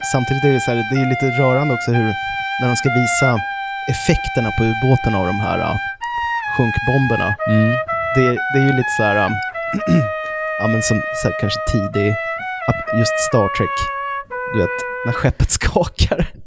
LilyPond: \new Staff \with { instrumentName = "trumpet" } { \time 4/4 \tempo 4 = 126 g''2 f''2 | g''2 f''4 g''4~ | g''1~ | g''8 ais''4 gis''2 dis''8~ |
dis''8 e''4 fis''4 gis''4 fis''8 | e''8 dis''2.~ dis''8~ | dis''4 e''4 fis''8 e''8 dis''4 | cis''2 b'2 | }